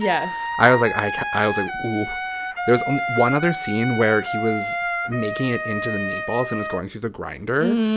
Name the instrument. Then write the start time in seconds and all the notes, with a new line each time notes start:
trumpet
0.00 A#5
0.84 G#5
1.68 F#5
2.56 F5
3.39 F#5
4.24 F5
5.11 D#5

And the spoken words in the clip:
yes. I was like, I, I was like, ooh. There was only one other scene where he was making it into the meatballs and was going through the grinder.